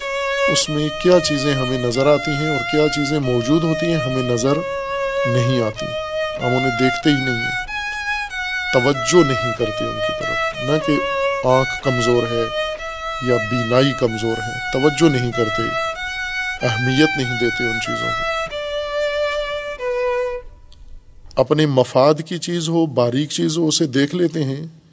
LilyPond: \new Staff \with { instrumentName = "violin" } { \time 4/4 \tempo 4 = 94 cis''4 dis''2 f''4~ | f''4 dis''2 cis''4~ | cis''4 dis''4 f''4 fis''4 | gis''4 fis''4 e''4 dis''4 |
e''8 dis''8 cis''4 fis''8 e''8 dis''4 | e''2 fis''2 | e''4 fis''4 g''4 fis''4 | e''4 d''2 b'4 | }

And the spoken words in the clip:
اس میں کیا چیزیں ہمیں نظر آتی ہیں اور کیا چیزیں موجود ہوتی ہیں ہمیں نظر نہیں آتی۔ ہم انہیں دیکھتے ہی نہیں ہیں۔ توجہ نہیں کرتے ان کی طرف۔ نہ کہ آنکھ کمزور ہے یا بینائی کمزور ہے۔ توجہ نہیں کرتے۔ اہمیت نہیں دیتے ان چیزوں کو۔ اپنے مفاد کی چیز ہو، باریک چیز ہو، اسے دیکھ لیتے ہیں،